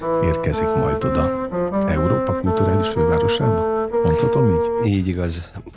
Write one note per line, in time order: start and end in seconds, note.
0.00 0.46 E3
0.51 1.00 A3
1.00 1.48 C4
1.50 1.70 F3
1.70 1.94 G3
1.94 2.43 C4
2.45 2.93 A3
2.94 3.39 A#3
3.39 3.88 A3
3.90 4.88 A#3